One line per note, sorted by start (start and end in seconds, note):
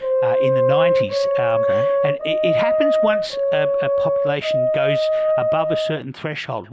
0.00 1.08 C5
1.08 2.17 C#5
2.19 3.28 D#5
3.30 4.39 C#5
4.41 6.02 D#5